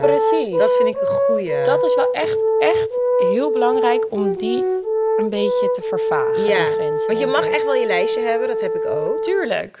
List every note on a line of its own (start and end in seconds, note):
0.00 0.49 A4
0.51 0.93 B4
0.93 1.41 C#5
1.45 2.18 B4
2.18 2.90 A4
2.90 3.37 B4
3.37 4.10 A4
4.13 4.35 G4
4.35 4.83 F#4
4.83 5.31 A4
5.33 5.80 B4
5.80 9.67 A4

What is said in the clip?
Precies. Dat vind ik een goeie. Dat is wel echt, echt heel belangrijk om die een beetje te vervagen, die ja, grenzen. want je mag ik. echt wel je lijstje hebben, dat heb ik ook. Tuurlijk.